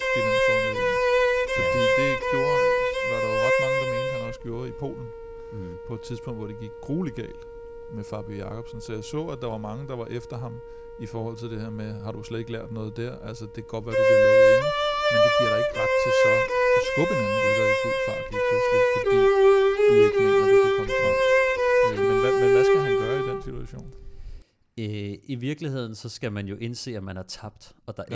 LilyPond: \new Staff \with { instrumentName = "violin" } { \time 4/4 \tempo 4 = 82 c''4 b'4 c''4 b'4 | c''2 ais'2~ | ais'1~ | ais'1~ |
ais'2. c''4 | d''4. c''4 b'8 c''4~ | c''4 b'4 g'4 gis'8 g'8~ | g'8 c''4 b'8 g'2 | }